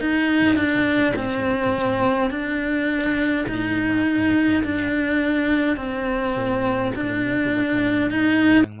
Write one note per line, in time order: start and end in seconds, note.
0.00 0.55 D#4
0.55 1.13 D4
1.15 2.30 C4
2.30 3.46 D4
3.48 4.63 D#4
4.64 5.76 D4
5.76 6.92 C4
6.95 8.10 D4
8.10 8.64 D#4